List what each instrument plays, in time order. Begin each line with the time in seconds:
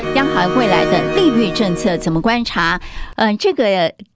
0.00 cello D#3, viola A#3, violin F#4 D#5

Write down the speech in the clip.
央行未来的利率政策怎么观察？呃，这个